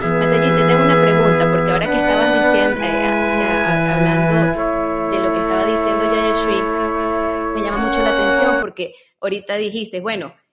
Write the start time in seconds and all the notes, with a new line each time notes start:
0.00 E3 B3 G#4 E5
1.82 B3 D4 B4 F#5
2.73 G#3 E4 G#5
3.65 E3
4.54 A3 C#5 E5
7.74 A#3 C#4 F#5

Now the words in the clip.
Matallí, te tengo una pregunta, porque ahora que estabas diciendo, eh, hablando de lo que estaba diciendo Yayashui, me llama mucho la atención porque ahorita dijiste, bueno,